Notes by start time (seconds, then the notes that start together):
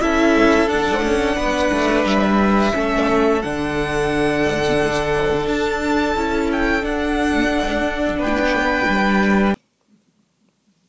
0.00 C#4 E4 A4 E5
0.66 D4 F#5
0.73 D4
1.02 C#4
1.36 B3 B4
1.72 A3
2.04 G3 E5
2.72 A3 C#4 A4
3.42 D3 D4 F#5
5.46 D4 A5
6.15 C#4 E4
6.52 G5
6.81 D4 F#5
8.18 B3 B4 G5
8.88 G3